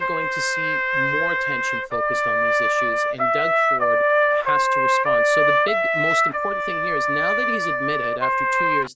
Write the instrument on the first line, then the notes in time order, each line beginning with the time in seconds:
trumpet
0.00 C5
1.90 D5
3.18 E5
3.79 D5
4.45 C5
5.04 D5
5.67 E5
6.32 D5
8.20 C5